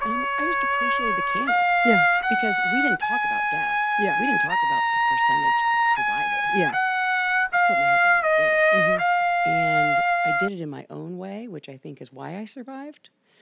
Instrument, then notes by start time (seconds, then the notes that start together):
trumpet
0.00 C#5
1.46 F5
2.22 F#5
3.00 G#5
4.49 A#5
5.96 G#5
6.72 F#5
7.52 F5
8.22 D#5
8.98 F5